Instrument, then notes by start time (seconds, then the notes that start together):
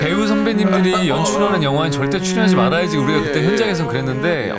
cello
0.00 C#4
0.52 F#3
1.10 G#3
1.65 C#3
2.18 F#3
2.74 G#3
3.25 A#3
4.11 G#3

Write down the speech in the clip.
배우 선배님들이 연출하는 영화는 절대 출연하지 말아야지 우리가 예, 그때 예. 현장에선 그랬는데 예.